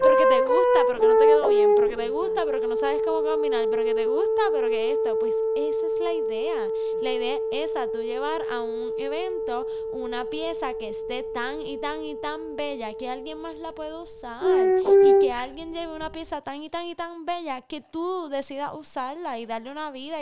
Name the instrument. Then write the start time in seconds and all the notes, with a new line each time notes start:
horn
0.00 C5
0.47 B4
0.98 A4
1.44 G#4
1.94 A4
14.41 F#4
14.86 G4